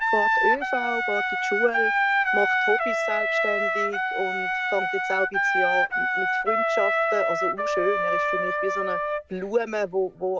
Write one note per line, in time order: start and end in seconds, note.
0.00 0.56 A5
0.60 1.72 F#5
1.73 2.25 G5
2.25 2.79 F#5
2.79 3.92 E5
3.92 5.32 F#5
5.33 5.89 G5
5.90 6.45 F#5
6.45 7.57 E5
7.57 9.25 D5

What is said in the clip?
Fährt ÖV, geht in die Schule, macht Hobbys selbstständig und fängt jetzt auch ein bisschen an mit Freundschaften. Also auch schön. Er ist für mich wie so eine Blume, wo, wo